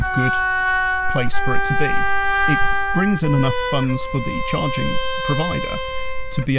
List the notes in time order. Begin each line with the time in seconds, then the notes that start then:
0.00 F#4
1.32 G4
3.22 B4
3.87 C5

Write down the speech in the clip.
good place for it to be. It brings in enough funds for the charging provider to be